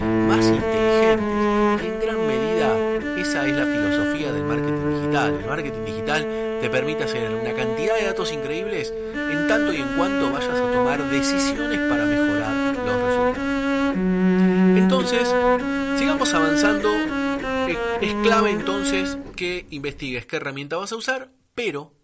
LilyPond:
\new Staff \with { instrumentName = "cello" } { \time 4/4 \tempo 4 = 100 a,4 a4 gis4 a4~ | a4 d'2 d4~ | d4 a2.~ | a2.~ a16 d'8.~ |
d'16 cis'4 b4 cis'4 d'8.~ | d'8. cis'8 b4 cis'4 fis8.~ | fis4 b4 cis'4 d'4 | dis'8 cis'8 c'8 ais8 gis4 cis'4 | }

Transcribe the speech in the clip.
más inteligentes. Y en gran medida esa es la filosofía del marketing digital. El marketing digital te permite hacer una cantidad de datos increíbles en tanto y en cuanto vayas a tomar decisiones para mejorar los resultados. Entonces, sigamos avanzando. Es clave entonces que investigues qué herramienta vas a usar, pero